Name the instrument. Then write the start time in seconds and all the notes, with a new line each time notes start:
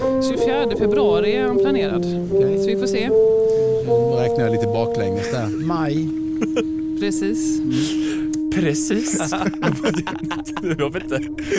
tuba
0.00 C4
0.37 A#3
0.78 G#3
1.52 G3
1.90 F3
2.29 G3
3.07 A3
3.86 A#3
5.37 D#4